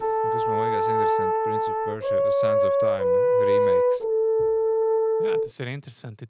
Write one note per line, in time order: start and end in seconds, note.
0.00 2.00 A4
2.00 2.99 C#5
2.99 3.99 B4
4.00 5.50 A4